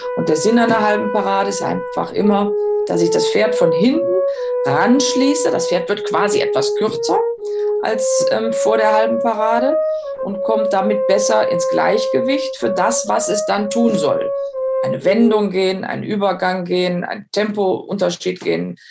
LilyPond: \new Staff \with { instrumentName = "horn" } { \time 4/4 \tempo 4 = 124 b'1~ | b'8 a'8 gis'4 a'4 b'4 | cis''4 b'2.~ | b'16 gis'2 ais'4 gis'8.~ |
gis'16 c''4 cis''2 dis''8.~ | dis''8. cis''16 c''16 cis''4 c''4.~ c''16~ | c''2 cis''4 dis''4 | cis''2 c''4 gis'4 | }